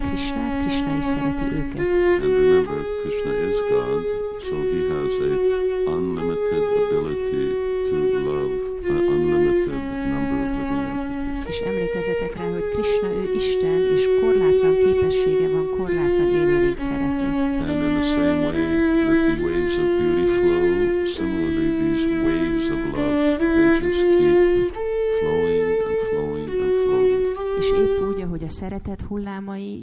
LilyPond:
\new Staff \with { instrumentName = "viola" } { \time 4/4 \tempo 4 = 68 cis'2 f'8 fis'8 gis'4~ | gis'4 fis'2 gis'4 | fis'2 f'4 cis'4~ | cis'4 ais'4 gis'4 fis'4~ |
fis'2 f'4 cis'4 | d'4 e'4 f'2 | e'2 d'8 e'8 f'4 | a'2 fis'4 g'4 | }